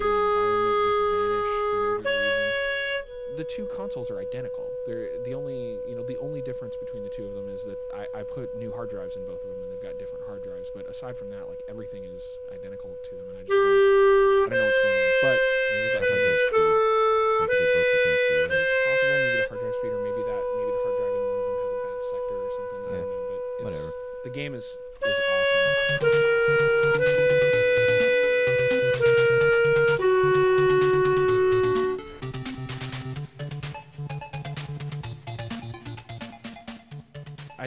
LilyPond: \new Staff \with { instrumentName = "clarinet" } { \time 4/4 \tempo 4 = 60 gis'2 cis''4 b'4~ | b'1~ | b'1~ | b'4. g'4 c''4. |
b'8 a'4 b'4 c''4 b'8~ | b'1~ | b'4 cis''4 ais'4 b'4~ | b'4 ais'4 fis'2 | }